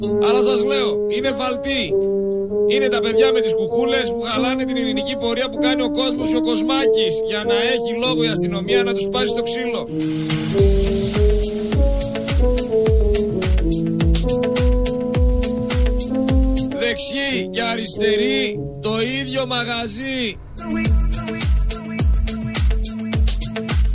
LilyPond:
\new Staff \with { instrumentName = "tuba" } { \time 4/4 \tempo 4 = 97 gis2 cis'4 g4 | gis4 a4 ais4 c'4 | cis'4 d'4 dis'4 a4 | ais4 dis8 f8 g8. gis16 ais4 |
dis4 g4 gis4 cis'4 | b8 a8 gis8 fis8 e4 b4~ | b2 c'4 cis'4 | fis4 gis4 cis2 | }